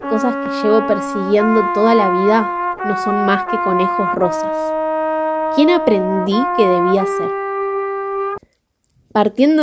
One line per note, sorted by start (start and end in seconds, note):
0.02 1.38 C#4
1.38 2.77 F4
2.78 3.47 F#4
3.47 4.17 F4
4.21 6.30 D#4
6.31 6.97 F4
6.97 8.37 G4